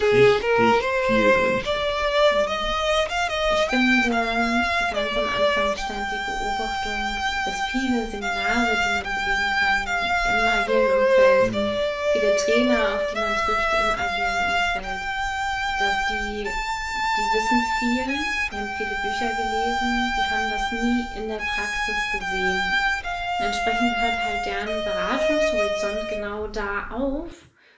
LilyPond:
\new Staff \with { instrumentName = "violin" } { \time 4/4 \tempo 4 = 73 gis'8 ais'8 c''4 d''4 dis''8. f''16 | dis''8 g''8 f''4 d''4 g''4~ | g''2 f''4 g''4 | f''4 c''4 d''2 |
e''4 f''4 g''2 | a''2 gis''8 g''4.~ | g''2 gis''4 g''4 | f''2 dis''2 | }